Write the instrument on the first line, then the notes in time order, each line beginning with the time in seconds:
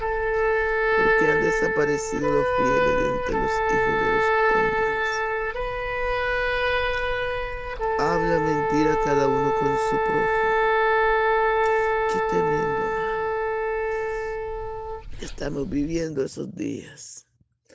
oboe
0.00 A4
2.22 B4
3.32 A4
5.54 B4
7.79 A4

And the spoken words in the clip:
porque han desaparecido los fieles de entre los hijos de los hombres. Habla mentira cada uno con su prójimo. Qué tremendo, amado. Estamos viviendo esos días